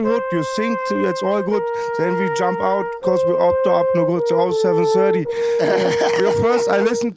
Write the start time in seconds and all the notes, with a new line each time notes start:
0.03 C5
1.50 A#4
3.02 C5
4.15 A#4
4.48 A4
5.25 A#4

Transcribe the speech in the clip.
hood. You sing. To, it's all good. Then we jump out because we up to up no good. So all seven thirty. Uh, your first I listened